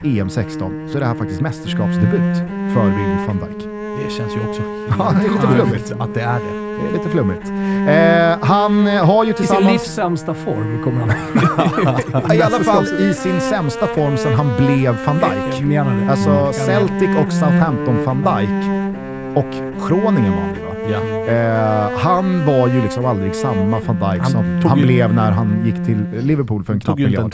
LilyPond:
\new Staff \with { instrumentName = "cello" } { \time 4/4 \tempo 4 = 73 dis2 f4 g4 | gis2 g4 gis4~ | gis4 g4 gis4 ais4 | dis2. dis'8 d'8 |
c'8 ais8 a8 b8 c'4 g4 | a8 g8 f8 d8 g4 c4 | g4 a4 b4 c'4 | a4 f2. | }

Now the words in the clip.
EM 16 så är det här faktiskt mästerskapsdebut för Virgil van Dijk. Det känns ju också helt Ja, det är lite sjukt flummigt. att det är det. Det är lite flummigt. Eh, han eh, har ju I sin tillsammans... livs sämsta form kommer han. I alla fall i sin sämsta form sen han blev van Dijk. Jag menar det. Alltså Mm. Celtic och Southampton van Dijk. Och Groningen var han i va? Ja. Eh, han var ju liksom aldrig samma van Dijk Han som han ju- blev när han gick till Liverpool för en Han knapp tog ju inte en miljard.